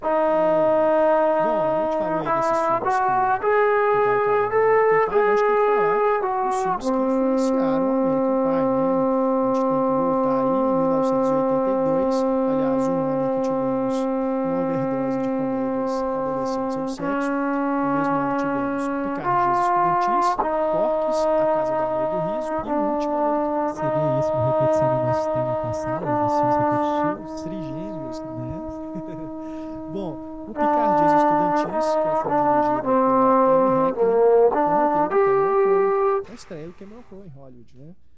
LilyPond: \new Staff \with { instrumentName = "trombone" } { \time 4/4 \tempo 4 = 53 dis'2 e'8 fis'8 gis'4 | a'8 gis'4 fis'8 c'2~ | c'1~ | c'2. cis'4~ |
cis'4 f'4 dis'2 | d'4 dis'2 d'4 | dis'2. d'4 | dis'8 d'8 c'4 ais8 d'8 g'4 | }